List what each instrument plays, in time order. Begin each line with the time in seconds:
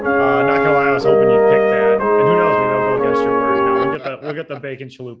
0.00 trombone C#4, tuba C#4, horn G#4, trumpet F5
1.00 tuba G3, trombone A#3, horn A#4, trumpet D#5
1.99 tuba G#3, trombone D#4, horn G#4, trumpet C5
2.98 tuba A#3, trombone C#4, trumpet C#5
3.44 horn G4